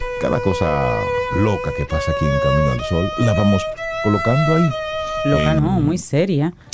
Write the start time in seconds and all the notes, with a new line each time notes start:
0.00 B4
1.89 C#5
2.79 D#5
3.77 E5
4.70 D#5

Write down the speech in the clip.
cada cosa loca que pasa aquí en Camino al Sol, la vamos colocando ahí. Loca En- no, muy seria.